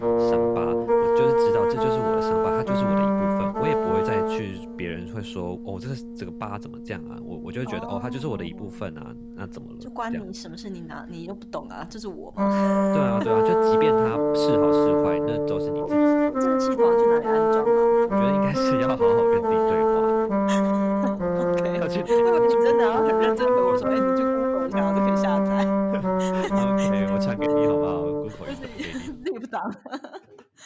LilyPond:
\new Staff \with { instrumentName = "bassoon" } { \time 4/4 \tempo 4 = 68 ais,4 ais4 a4 g4 | a4 ais2.~ | ais1~ | ais2 g4 a4 |
d2 d'8 c'8 ais8 a8 | ais8 g8 c'8 ais8 a4 g4 | f4 ais4 a8 b8 c'4 | g4. fis8 g4 d4 | }